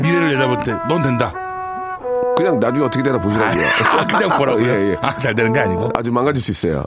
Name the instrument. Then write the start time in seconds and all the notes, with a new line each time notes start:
trombone
0.02 C#4
0.33 D4
0.70 E4
1.33 F#4
2.01 B3
2.65 E4
5.35 A3